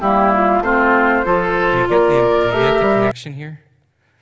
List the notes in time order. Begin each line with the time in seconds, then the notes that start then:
0.00 G3 A#3 E4 G4
0.34 F4
0.60 A3 C4 F4 C5
1.25 F3 F4 A4
1.89 A#3 A#4 D5
2.51 A3 G4 E5
2.80 G3